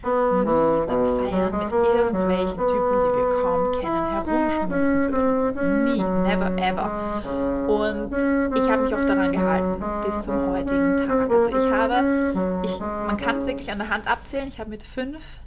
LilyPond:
\new Staff \with { instrumentName = "bassoon" } { \time 4/4 \tempo 4 = 141 b4 e4 b,4 fis8 gis8 | ais4 fis4 b2~ | b4 e'4 dis'4 cis'4 | c'4 cis'4 fis2 |
gis4 cis2 cis'4 | c'4 cis'4 fis4 gis4 | cis4 cis'4 c'8 ais8 c'4 | cis'4 fis4 gis4 cis4 | }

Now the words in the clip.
nie beim Feiern mit irgendwelchen Typen, die wir kaum kennen, herumschmusen würden. Nie, never ever. Und ich habe mich auch daran gehalten bis zum heutigen Tag. Also ich habe, ich, man kann es wirklich an der Hand abzählen. Ich habe mit fünf